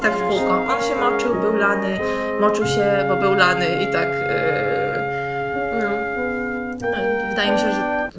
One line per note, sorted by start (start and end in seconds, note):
0.00 0.32 C#4
0.00 0.34 F4
0.00 0.65 G#4
0.00 1.30 F5
0.35 0.68 C4
0.35 0.67 D#4
0.65 0.96 A#3
0.65 1.96 C#4
0.65 1.94 A#4
0.96 1.28 G#3
1.32 1.96 F#3
1.32 2.60 D#5
1.95 2.61 G#3
1.95 2.61 C4
1.95 6.79 G#4
2.60 5.53 C#3
2.60 7.43 C#4
2.60 6.79 F5
5.53 6.15 C#4
6.15 6.80 B3
6.81 7.44 A#3
6.81 7.44 A#4
6.81 8.10 G5
7.43 8.09 B3
7.43 8.07 D4
7.43 8.08 D5